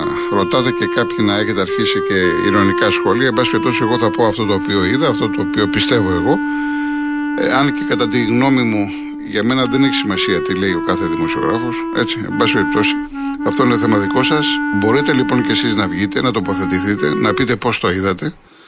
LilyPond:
\new Staff \with { instrumentName = "clarinet" } { \time 4/4 \tempo 4 = 110 f'2. g'4 | f'2 e'2 | d'1~ | d'1~ |
d'4. cis'4 fis'4 e'8~ | e'2~ e'8 d'4. | cis'8 d'2.~ d'8~ | d'2 cis'4 fis'4 | }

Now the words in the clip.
ρωτάτε και κάποιοι να έχετε αρχίσει και ηρωνικά σχόλια. Εν πάση περιπτώσει, εγώ θα πω αυτό το οποίο είδα, αυτό το οποίο πιστεύω εγώ. Ε, αν και κατά τη γνώμη μου, για μένα δεν έχει σημασία τι λέει ο κάθε δημοσιογράφος. Έτσι, εν πάση περιπτώσει. Αυτό είναι θέμα δικό σας. Μπορείτε λοιπόν και εσείς να βγείτε, να τοποθετηθείτε, να πείτε πώς το είδατε.